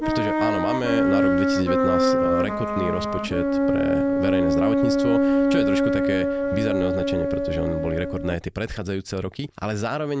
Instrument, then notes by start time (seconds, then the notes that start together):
bassoon
0.00 D#4
0.83 C#4
1.65 C4
2.47 G#3
3.28 C#4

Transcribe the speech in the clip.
Pretože áno, máme na rok 2019 rekordný rozpočet pre verejné zdravotníctvo, čo je trošku také bizarné označenie, pretože on boli rekordné tie predchádzajúce roky, ale zároveň